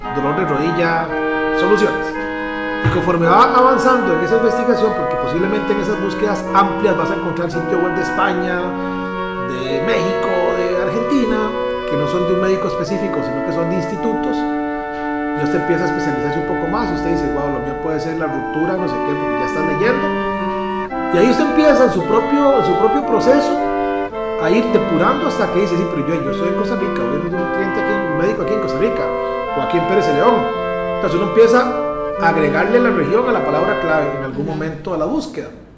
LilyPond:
<<
  \new Staff \with { instrumentName = "flute" } { \time 4/4 \tempo 4 = 56 gis'4 ais'4 b'4 cis''4 | dis''4 cis''2 b'4 | cis''4 e''4 d''8 cis''8 d''4 | e''4 fis''2.~ |
fis''4 g''8 a''4 ais''4 g''8~ | g''8 a''8 g''8 f''4 e''4 d''8~ | d''4. c''4 e''4 f''8~ | f''8 e''8 d''2 e''4 | }
  \new Staff \with { instrumentName = "oboe" } { \time 4/4 dis'4 g'4 gis'4 fis'4~ | fis'8 b'4. ais'4 fis'4 | ais'4 cis''4 b'2 | a'1~ |
a'4. d''2 e''8 | d''8 e''4 a'8 b'8 c''4.~ | c''8 b'4 g'4 c''4.~ | c''2 b'4 c''4 | }
  \new Staff \with { instrumentName = "clarinet" } { \time 4/4 b4 dis'2 cis'4 | b4 cis'8 dis'8 e'4 dis'4 | cis'8 fis'2.~ fis'8 | e'4 d'2.~ |
d'4 e'8 fis'4 g'8 fis'8 e'8~ | e'8 a'8 g'8 f'8 g'8 a'4.~ | a'8 g'8 f'8 e'4 g'4 a'8~ | a'2 g'2 | }
  \new Staff \with { instrumentName = "bassoon" } { \time 4/4 gis4 dis4 gis4 ais4 | b4 fis2 b,4 | fis4 ais4 b2 | cis'4 d'2 d4~ |
d4. d'4 g4 c'8 | b8 cis'8 a8 d'4 a8 g8 f8~ | f8 g4 c4 c'8 b8 a8~ | a8 f4 d8 g4 c4 | }
>>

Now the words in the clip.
Dolor de rodilla, eh, soluciones. Y conforme va avanzando en esa investigación, porque posiblemente en esas búsquedas amplias vas a encontrar sitio web de España, de México, de Argentina, que no son de un médico específico, sino que son de institutos, y usted empieza a especializarse un poco más y usted dice, wow, lo mío puede ser la ruptura, no sé qué, porque ya está leyendo. Y ahí usted empieza en su propio, en su propio proceso a ir depurando hasta que dice, sí, pero yo, yo estoy en Costa Rica, a un cliente aquí, un médico aquí en Costa Rica, o aquí en Pérez de León. Entonces uno empieza a agregarle la región a la palabra clave en algún momento a la búsqueda.